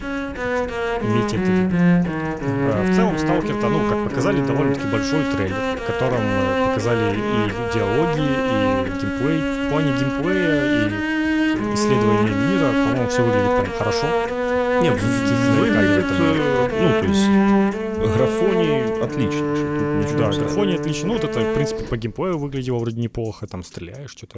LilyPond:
\new Staff \with { instrumentName = "cello" } { \time 4/4 \tempo 4 = 88 cis'8 b8 ais8 gis8 fis8 f8 dis8 cis8 | fis8 dis8 gis4 cis4 cis'4 | c'8 ais8 c'4 ais8 gis8 ais4 | c'4 cis'2 d'4 |
dis'4 gis4 cis'4 b4 | ais4 b4 cis'4 d'8 cis'8 | b8 a8 g4 a2 | d2. a4 | }